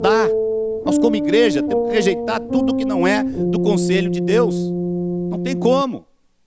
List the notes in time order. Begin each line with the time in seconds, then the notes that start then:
0.00 A3
0.84 D4
1.67 A#3
2.49 C4
3.35 F3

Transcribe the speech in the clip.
dá. Nós, como igreja, temos que rejeitar tudo que não é do conselho de Deus. Não tem como.